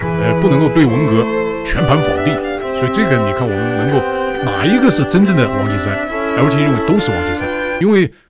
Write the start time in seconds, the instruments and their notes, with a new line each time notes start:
0.00 double bass E3, cello E4, horn G#4, violin B4
0.86 double bass A3, horn A4, violin C5
1.73 double bass B3, cello D4, horn G4, violin D5
2.16 violin E5
2.43 violin F5
2.60 double bass C4, cello C4, violin E5
3.46 double bass B3, cello D4, violin G5
3.91 cello C4
4.36 cello D4
5.22 cello C4, double bass C4, violin E5
5.66 cello D4
6.07 double bass C#4, cello E4, horn A4
6.95 double bass D4, cello F4, violin F5
7.39 horn B4, violin G5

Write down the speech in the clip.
呃，不能够对文革全盘否定。所以这个你看，我们能够哪一个是真正的王岐山？LT 认为都是王岐山，因为